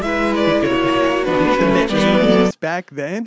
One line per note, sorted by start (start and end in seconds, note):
0.00 0.62 G#3
0.00 1.24 E4
0.00 0.63 B4
0.00 0.33 E5
0.35 0.62 D5
0.62 1.27 A#3
0.62 1.88 F#4
0.62 1.24 C#5
1.24 1.58 B3
1.24 1.55 D4
1.24 1.86 B4
1.56 1.89 A3
1.56 1.87 C#4
1.89 2.19 G3
1.89 2.51 B3
1.89 2.20 B4
1.89 2.51 D5
2.19 2.50 F#3
2.19 2.51 A4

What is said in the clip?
He could have been anybody in the have just been 80s like- back then.